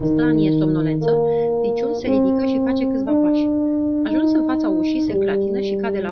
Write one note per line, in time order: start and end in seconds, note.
0.00 1.00 D#3
1.00 2.02 A#3
2.06 3.06 C4
3.06 4.06 D4
4.06 5.08 D#4
5.08 6.09 G3